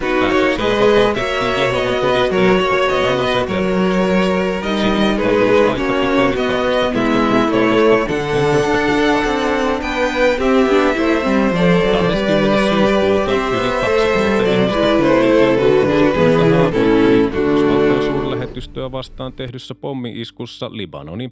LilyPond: <<
  \new Staff \with { instrumentName = "violin" } { \time 4/4 \tempo 4 = 104 b'8 cis''8 dis''4 e''4 dis''4 | cis''4 dis''4 cis''2 | dis''4 b'4 cis''4 dis''4 | e''4 cis''4 fis''2~ |
fis''4 g''4 e''2 | d''2. e''4~ | e''4 d''4 c''4 b'4~ | b'4 a'4 fis'2 | }
  \new Staff \with { instrumentName = "violin" } { \time 4/4 fis'4 b'4 cis''4. b'8 | ais'8 cis''4 b'8 ais'2~ | ais'4 gis'4 fis'2 | e'2 a'2~ |
a'4 b'4 g'4 c''4~ | c''4 b'2 c''4~ | c''4. b'4 a'4 gis'16 fis'16 | gis'4 e'4 d'2 | }
  \new Staff \with { instrumentName = "viola" } { \time 4/4 dis'4 gis'4 fis'2~ | fis'1 | dis'2 cis'4 b4~ | b4 a4 d'2~ |
d'2 c'8 d'8 e'8 c'8 | a'4 g'2. | a'4. e'4. fis'8 d'8 | b8 e'16 d'16 cis'4 a2 | }
  \new Staff \with { instrumentName = "cello" } { \time 4/4 b8 ais8 gis4 ais4 b4 | fis8 ais8 b4 fis2 | g4 gis4 ais4 b4 | gis4 a4 d4 d'4 |
c'4 b4 c'8 b8 a8 g8 | f8 fis16 f16 g2 c'8 b8 | a8 g8 fis8 gis8 a4 d4 | e4 a,4 d2 | }
>>